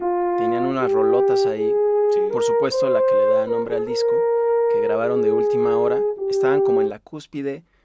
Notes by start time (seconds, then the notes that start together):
0.00 F4
0.78 G4
1.54 G#4
2.30 A#4
2.70 C5
3.46 A#4
3.67 G#4
3.86 A#4
5.00 G#4
6.17 G4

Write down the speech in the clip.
Tenían unas rolotas ahí. Sí. Por supuesto, la que le da nombre al disco, que grabaron de última hora. Estaban como en la cúspide,